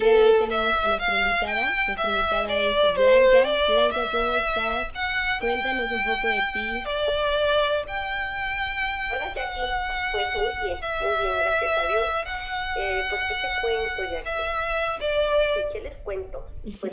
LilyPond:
\new Staff \with { instrumentName = "violin" } { \time 4/4 \tempo 4 = 122 a'4 e''4 f''4 g''4 | e''4 d''4 c''4 d''4 | e''2 fis''4 g''4~ | g''2 d''2 |
g''2. fis''4~ | fis''2 e''2~ | e''4 fis''2.~ | fis''4 e''4. d''4. | }